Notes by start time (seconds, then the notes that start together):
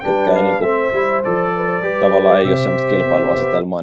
0.00 G3 D4 B4 G5
0.35 F5
0.60 A3 C4 C5 E5
0.92 G3 E4
1.24 F3 A4 D5
1.55 B4
1.66 C5
1.81 G3 G4 B4
2.44 C3 C5 E5
3.04 C4
3.35 B3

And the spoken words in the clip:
ketkä ei niin kuin, tavallaan ei ole semmoista kilpailuasetelmaa